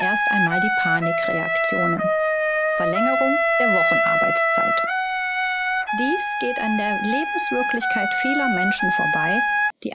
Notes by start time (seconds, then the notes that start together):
0.00 G#5
0.50 F#5
1.01 E5
1.98 D#5
2.93 E5
4.87 F#5
5.86 G#5
7.80 F#5
8.78 G#5